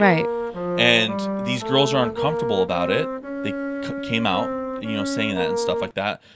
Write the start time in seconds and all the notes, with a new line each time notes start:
0.00 A#3
0.53 F3
1.06 G3
1.59 A3
2.14 A#3
2.67 C4
3.21 C#4
4.29 C4
4.82 C#4
5.34 A#3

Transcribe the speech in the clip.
Right. and these girls are uncomfortable about it. They c- came out you know saying that and stuff like that.